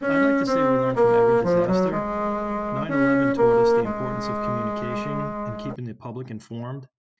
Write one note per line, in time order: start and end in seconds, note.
0.01 0.46 C#4
0.46 0.94 C4
0.95 1.43 A#3
1.43 1.67 F3
1.67 1.91 F#3
1.91 2.87 G#3
2.88 3.36 C#4
3.36 3.83 A#3
3.83 5.75 G#3